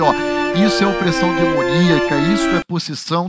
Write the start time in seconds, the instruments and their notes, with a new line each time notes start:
0.00 cello D4, viola F4, violin D5 A5
0.53 cello A#3, violin G5
1.05 cello C4, viola E4, violin C5
1.55 viola F4, cello F4, violin A5
1.83 violin D5
2.09 cello C#4, viola E4, violin E5
2.38 violin G5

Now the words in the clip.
ó, isso é opressão demoníaca, isso é possessão,